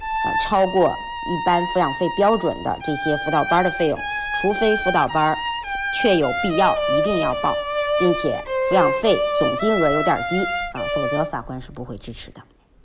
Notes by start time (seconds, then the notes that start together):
0.00 A5
0.54 A#5
2.79 G5
3.95 G#5
4.49 G5
5.08 A#5
5.63 G5
6.22 F5
6.50 D#5
6.77 D5
7.05 D#5
7.31 D5
8.46 C5
9.03 D5
9.59 E5
10.15 F5
10.76 D5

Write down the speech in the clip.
呃，超过一般抚养费标准的这些辅导班的费用，除非辅导班确有必要，一定要报，并且抚养费总金额有点低啊，否则法官是不会支持的。